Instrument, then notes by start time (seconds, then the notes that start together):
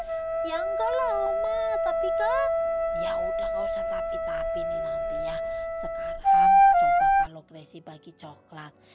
flute
0.00 E5
6.23 G5
6.73 F5
6.99 G5